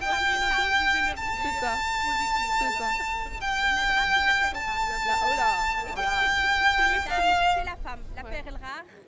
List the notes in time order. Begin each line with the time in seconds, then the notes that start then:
0.00 G5
1.16 A5
3.40 G5
4.54 A5
5.96 G5
7.09 F5